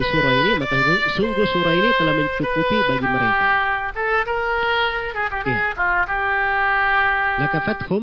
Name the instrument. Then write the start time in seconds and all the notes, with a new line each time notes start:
oboe
0.00 B4
0.60 D5
1.22 C5
2.42 B4
3.01 G4
3.95 A4
4.26 A#4
5.14 G#4
5.31 G4
5.44 G#4
5.76 F4
6.07 G4